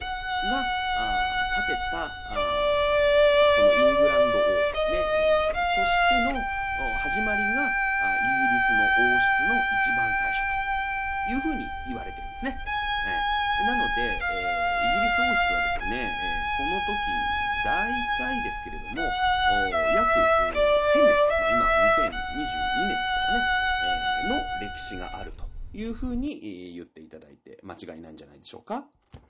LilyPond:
\new Staff \with { instrumentName = "violin" } { \time 4/4 \tempo 4 = 76 fis''2. d''4~ | d''2 dis''4 f''4 | g''1~ | g''1 |
gis''2 f''2 | gis''1 | fis''4 e''4 d''4 e''4 | fis''1 | }